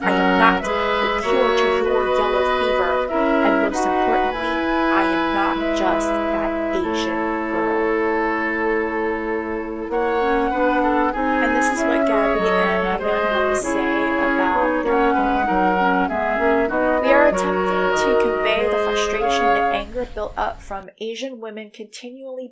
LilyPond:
<<
  \new Staff \with { instrumentName = "flute" } { \time 4/4 \tempo 4 = 97 fis''4 e''2 dis''4~ | dis''4 e''4 fis''4 gis''4~ | gis''4 e''2 cis''4~ | cis''1 |
fis''2 gis''4 e''4 | dis''8 e''16 fis''16 dis''4 cis''2 | fis''2 e''4 dis''4 | cis''4 dis''2 f''4 | }
  \new Staff \with { instrumentName = "oboe" } { \time 4/4 ais'4 b'4 cis''4 b'4~ | b'4 ais'4 b'2~ | b'2. a'4~ | a'1 |
cis''4 b'8 a'8 gis'4. cis''8~ | cis''4 c''4 gis'2 | cis''8 b'8 ais'4 gis'4 fis'8 gis'8 | ais'2 c''4 cis''4 | }
  \new Staff \with { instrumentName = "clarinet" } { \time 4/4 cis'4 gis'4 fis'2~ | fis'4 e'4 fis'4 e'4~ | e'1~ | e'1~ |
e'8 cis'8 d'4 dis'4 e'8 gis'8 | a'4 gis'8 fis'8 e'4. dis'8 | cis'4 dis'8 cis'8 b8 cis'8 dis'8 e'8 | fis'2 gis'2 | }
  \new Staff \with { instrumentName = "bassoon" } { \time 4/4 fis4 gis4 ais4 b4~ | b4 cis'4 dis'4 e'4~ | e'4 gis2 a4~ | a1 |
ais4 b4 c'4 cis'4 | fis4 gis4 cis4 cis'8 b8 | ais8 gis8 fis4 gis8 ais8 b4 | fis4 dis4 gis4 cis4 | }
>>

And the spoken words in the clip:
I am not the cure to your yellow fever. And most importantly, I am not just that Asian girl. And this is what Gabby and Haeun had to say about their poem. We are attempting to convey the frustration and anger built up from Asian women continually